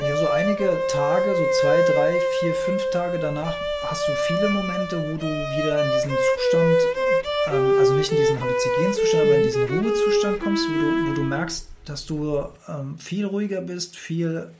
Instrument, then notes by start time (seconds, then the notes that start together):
violin
0.00 D5
0.58 C5
3.44 D5
5.19 D#5
5.76 D5
6.09 C5
6.37 B4
6.94 C5
7.24 D5
7.50 G4
8.08 A4
8.40 B4
8.96 A4
9.53 G#4
9.69 F#4
9.82 G#4
10.40 E4